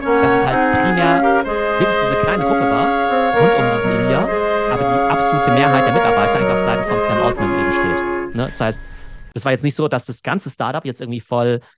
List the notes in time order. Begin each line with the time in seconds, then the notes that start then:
0.00 A#3 C#4 C#5 F#5
0.47 C4 D#4 G#4
0.96 C#4 F4 F5
1.20 G4 A#4
1.44 G#3 G#4 C5 D#5
2.36 C#4 C#5 F5
3.09 C4
3.32 A#3 A#4
3.57 G#3
3.82 F#3 D#5
4.26 G#3 G#4 C5
4.73 C#3 C#5 F5
5.48 C#4
5.67 C4
5.92 A#3 A#4
6.16 G#3
6.38 F#3 D#5
6.84 G#3 G#4 C5
7.11 F#4
7.34 C#3 F4 G#4 C#5